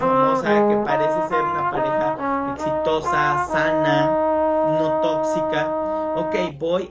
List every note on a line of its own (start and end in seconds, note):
0.00 0.43 C4
0.44 0.87 G#3
0.87 1.30 D#4
1.30 1.74 F4
1.76 2.18 D#4
2.18 2.58 C#4
2.58 3.01 D#4
3.05 3.48 F4
3.48 6.51 D#4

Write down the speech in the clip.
famosa que parece ser una pareja exitosa, sana, no tóxica. Ok, voy